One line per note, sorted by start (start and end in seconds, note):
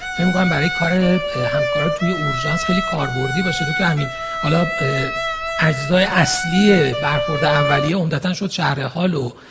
0.00 0.98 F#5
1.00 1.99 D5
1.99 2.97 E5
2.98 3.96 F#5
3.96 5.93 E5
5.95 6.92 F#5
6.92 7.89 D5